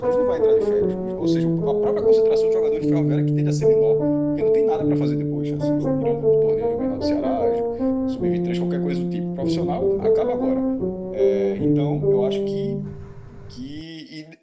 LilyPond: \new Staff \with { instrumentName = "tuba" } { \time 4/4 \tempo 4 = 150 b4 a8 gis8 fis4 e4 | gis4 a2 d4~ | d4 a4 d'4 a4 | d2 d'8 c'8 ais8 a8~ |
a8 ais8 c'8 d'8 c'8 ais4 c'8~ | c'8 f2. e8 | f8 g8 a8 b8 c'4 fis4 | g4 d4 g2 | }